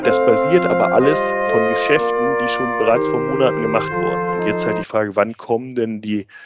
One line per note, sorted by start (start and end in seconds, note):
0.00 0.51 A3
0.00 0.97 C4
0.00 1.94 C5
0.00 0.99 F5
0.51 0.99 F3
0.99 1.46 G3
0.99 2.93 F4
0.99 1.95 D#5
1.46 1.94 A3
1.95 2.91 A#3
1.95 3.89 A#4
1.95 2.91 D5
2.91 3.87 D#3
2.91 3.89 G4
2.91 4.84 C5
3.89 4.84 F3
3.89 4.36 F4
3.89 4.84 A4
4.36 4.84 D#4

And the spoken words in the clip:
Das basiert aber alles von Geschäften, die schon bereits vor Monaten gemacht wurden. Und jetzt halt die Frage, wann kommen denn die